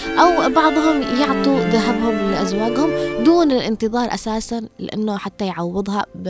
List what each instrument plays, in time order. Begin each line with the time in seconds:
0.00 cello C#4, viola E4, violin A4 G5
0.51 cello D4, viola D4, violin F5
1.00 cello A3, viola C#4, violin E5
1.26 cello G3
1.52 cello F3, viola D4, violin F5
1.78 cello G3
2.01 cello A3, violin E5
2.25 viola C#4
2.50 cello D3, viola F4, violin D5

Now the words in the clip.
أو بعضهم يعطوا ذهبهم لأزواجهم دون الانتظار أساسا لأنه حتى يعوضها